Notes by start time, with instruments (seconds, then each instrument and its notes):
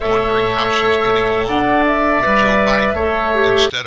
0.00 bassoon A3, clarinet A4, oboe C#5, flute E5
1.47 bassoon D4, oboe D5, flute F#5
1.86 flute E5
2.22 bassoon G3, clarinet B4
2.93 bassoon A3, clarinet A4, oboe C#5
3.34 clarinet G4